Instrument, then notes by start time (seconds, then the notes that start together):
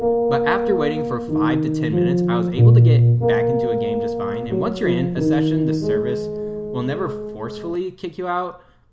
tuba
0.00 A#3
1.28 D#3
1.91 F3
2.56 A#2
3.21 A#3
4.50 F#3
4.82 F3
5.16 D#3
5.81 G#3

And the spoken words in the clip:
But after waiting for five to 10 minutes, I was able to get back into a game just fine. And once you're in a session, the service will never forcefully kick you out.